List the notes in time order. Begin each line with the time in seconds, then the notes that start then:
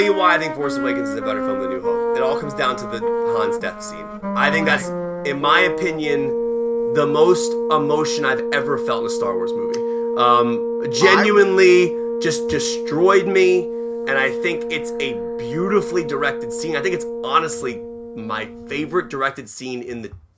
0.00 D#4
0.58 C#4
1.19 C4
1.82 A#3
2.41 G#3
2.99 A#3
3.59 G#3
4.21 G3
4.79 F3
5.39 D#3
5.99 A#3